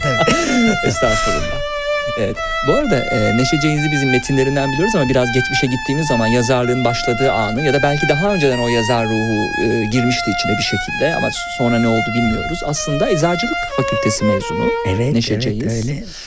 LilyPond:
\new Staff \with { instrumentName = "violin" } { \time 4/4 \tempo 4 = 127 e''4 f''4 e''4 d''4~ | d''4 e''4 f''2 | g''4 a''2 g''4 | a''2 f''2 |
g''4. gis''8 ais''4 gis''4~ | gis''4 f''4. fis''8 gis''4 | f''2. dis''4 | f''4 cis''4 c''8 ais'4. | }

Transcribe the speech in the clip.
tabii. Estağfurullah. Evet. Bu arada e, Neşe Cengiz'i bizim metinlerinden biliyoruz ama biraz geçmişe gittiğimiz zaman yazarlığın başladığı anı ya da belki daha önceden o yazar ruhu e, girmişti içine bir şekilde ama sonra ne oldu bilmiyoruz. Aslında Eczacılık Fakültesi mezunu Evet, Neşe evet, Cengiz. öyle.